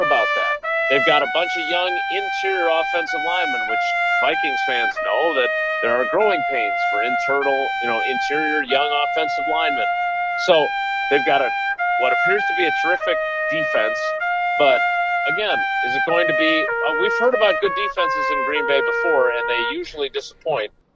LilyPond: \new Staff \with { instrumentName = "trumpet" } { \time 4/4 \tempo 4 = 97 d''4 e''4 fis''4 g''4~ | g''4 fis''4 f''4 g''4 | dis''2 f''2 | g''2 f''2~ |
f''4 g''2 f''4 | g''4 dis''2 f''4~ | f''4 g''4 dis''4 ais'4 | dis''8 cis''8 c''4 ais'2 | }